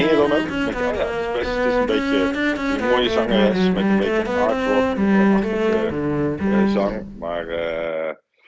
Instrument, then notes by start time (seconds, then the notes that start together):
cello
0.00 E4
0.24 D#4
0.49 C#4
0.73 B3
0.94 A#3
1.43 B3
1.88 C#4
2.34 D4
2.56 C#4
2.79 B3
3.05 A3
3.30 G3
3.52 F#3
3.79 G3
4.02 A3
4.26 B3
4.49 C4
4.96 G3
5.42 A3
5.90 D3
6.40 G3